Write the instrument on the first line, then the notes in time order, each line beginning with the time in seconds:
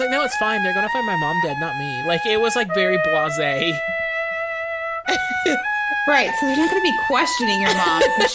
trumpet
0.00 F#5
0.30 G#5
0.86 A#5
1.47 G#5
2.68 D#5
3.26 E5
5.04 F#5
5.63 G#5
6.26 A5
7.11 B5
7.40 A5